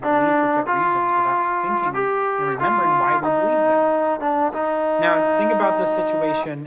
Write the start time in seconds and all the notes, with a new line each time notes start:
0.03 D4
0.66 F4
1.94 G4
2.59 F4
3.23 D#4
4.20 D4
4.53 D#4